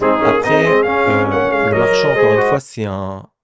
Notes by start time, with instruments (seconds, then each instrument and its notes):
0.00 tuba G#3, trombone C4, horn D#4, trumpet G#4
0.19 tuba A#3, trombone C#4
0.43 tuba C4, trombone D#4, horn G#4, trumpet D#5
0.64 tuba G#3, trombone C4
0.82 trombone C#4, tuba C#4, trumpet F5
1.07 tuba C4
1.30 tuba A#3, horn C#5, trumpet F#5
1.50 tuba G#3, trumpet F5
1.72 tuba F#3, trombone A#4, trumpet D#5
2.13 tuba G#3, trombone G#4, horn C5
2.37 trombone F#4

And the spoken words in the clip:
Après, euh, le marchand, encore une fois, c'est un,